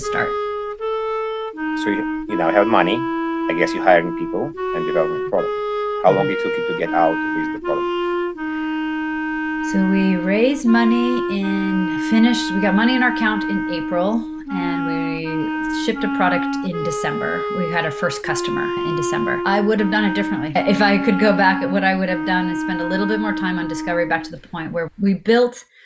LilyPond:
\new Staff \with { instrumentName = "clarinet" } { \time 4/4 \tempo 4 = 79 gis'4 a'4 dis'4 e'4~ | e'2 fis'4 gis'4 | ais'4 dis'4 f'4 dis'4~ | dis'2 f'4 dis'4~ |
dis'2. cis'4 | dis'4 cis'4 gis'2 | f'2 dis'4 cis'4~ | cis'4 dis'2. | }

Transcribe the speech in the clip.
start." So you, now have money. I guess you're hiring people and developing a product. How mm-hmm. long it took you to get out with the product? So we raised money in finished. We got money in our account in April, and we shipped a product in December. We had our first customer in December. I would have done it differently. If I could go back, at what I would have done is spend a little bit more time on discovery back to the point where we built